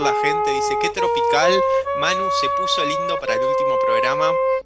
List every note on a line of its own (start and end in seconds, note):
0.00 0.92 G#4
0.96 1.39 A#4
1.39 1.83 C5
1.83 3.21 C#5
3.25 4.62 C5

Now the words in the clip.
la gente. Dice, qué tropical. Manu se puso lindo para el último programa.